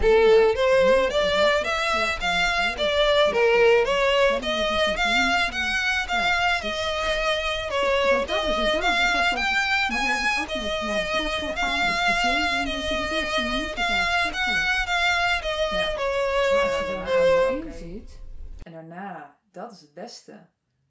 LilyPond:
\new Staff \with { instrumentName = "violin" } { \time 4/4 \tempo 4 = 109 a'4 c''4 d''4 e''4 | f''4 d''4 ais'4 cis''4 | dis''4 f''4 fis''4 f''4 | dis''2 cis''4 dis''4 |
f''4 g''4 gis''4 dis''4~ | dis''4 f''2 dis''4~ | dis''4 f''4 fis''4 f''4 | dis''4 cis''2 c''4 | }